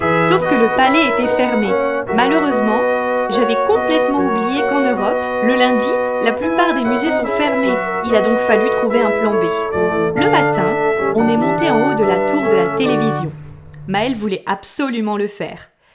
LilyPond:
<<
  \new Staff \with { instrumentName = "trumpet" } { \time 4/4 \tempo 4 = 145 e''4 dis''4 e''4 fis''4~ | fis''4 e''16 fis''16 e''8 dis''2 | cis''4 dis''4 cis''4 fis''4 | dis''2.~ dis''8 gis''8~ |
gis''8 fis''4 e''2 dis''8~ | dis''4. e''4 cis''4 d''8~ | d''8 f''4 e''4. fis''8 e''8 | fis''4 e''2 d''4 | }
  \new Staff \with { instrumentName = "horn" } { \time 4/4 b'2~ b'8 ais'8 b'4 | cis''4 ais'4 b'2 | cis''4 b'4 ais'4 cis''4 | b'1~ |
b'8 cis''8 dis''8 gis'8 b'4 ais'8 b'8~ | b'2~ b'8 a'4.~ | a'2.~ a'8 g'8 | a'8 fis'8 b'4 a'2 | }
  \new Staff \with { instrumentName = "trombone" } { \time 4/4 gis'4 fis'4 e'4 dis'4 | cis'4 fis'2.~ | fis'1~ | fis'2.~ fis'8 e'8~ |
e'4 dis'8 e'4 fis'4.~ | fis'4. e'2 a8~ | a8 d'2 cis'8 d'4~ | d'2 cis'4 fis'4 | }
  \new Staff \with { instrumentName = "tuba" } { \time 4/4 e4 b4 cis'4 b4 | ais4 fis4 b2 | ais4 b4 fis4 ais4 | b2.~ b8 e'8~ |
e'8 ais8 c'8 cis'4 fis4 b8~ | b8 a4 gis4 a4 f8 | e8 d4 a4 g8 fis8 e8 | d4 g4 a4 d4 | }
>>